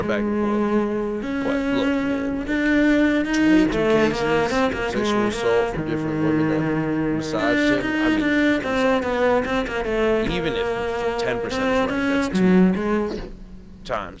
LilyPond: \new Staff \with { instrumentName = "cello" } { \time 4/4 \tempo 4 = 146 gis2. cis'4~ | cis'2 d'2 | dis'4 a4 ais4 c'8 ais8 | gis4 ais4 dis2~ |
dis2 d'4 dis'4 | d'4 c'4 b4 c'8 ais8 | a4 ais2. | c'4 cis'4 fis4 gis4 | }